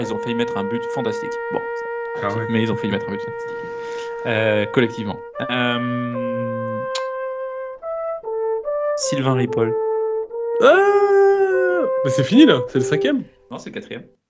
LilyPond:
\new Staff \with { instrumentName = "horn" } { \time 4/4 \tempo 4 = 146 ais'1~ | ais'1~ | ais'1~ | ais'4 d''2 c''4~ |
c''2. e''4 | a'4 d''4 c''8 g'8 a'4~ | a'4 ais'4 g'2 | c''2 b'4 g'4 | }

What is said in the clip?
ils ont failli mettre un but fantastique. Bon, ça va pas Ah ouais. mais ils ont failli mettre un but fantastique. Euh, collectivement. Euh, Sylvain Ripoll. Ah bah, c'est fini là, c'est le cinquième. Non, c'est le quatrième.